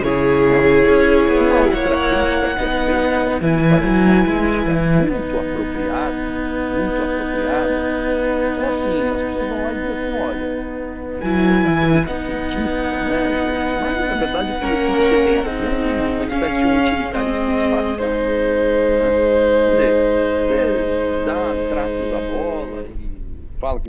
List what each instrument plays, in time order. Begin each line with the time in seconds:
0.00 cello C#3, viola E4, violin G#4 C#5
0.87 cello C#4
1.27 cello B3
1.69 cello A#3, violin C#5 F#5
2.56 cello B3, viola D#4, violin B4
3.41 cello E3, viola E4, violin G#5
3.83 cello F#3
4.25 cello G#3
4.65 cello E3
5.07 cello B3, viola D#4, violin F#5
11.20 cello F#3, viola E4, violin G#5
11.64 cello E3
12.06 cello B3, viola D#4, violin F#5
14.60 cello A#3, viola C#4, violin A#4
15.43 cello C4, viola D#4, violin G#4
16.28 cello C#4, viola C#4, violin F5
17.12 cello G#3, viola C4, violin D#5
17.98 viola D#4, violin C5